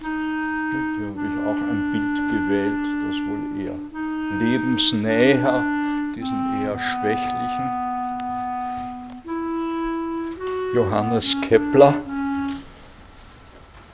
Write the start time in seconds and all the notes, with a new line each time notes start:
0.00 D#4
1.12 D4
3.91 D#4
5.04 D4
6.17 C4
6.70 B3
9.24 E4
10.36 F#4
10.91 B3
11.21 C#4
11.48 D4
12.03 C#4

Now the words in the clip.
Hier habe ich auch ein Bild gewählt, das wohl eher lebensnäher diesen eher schwächlichen Johannes Kepler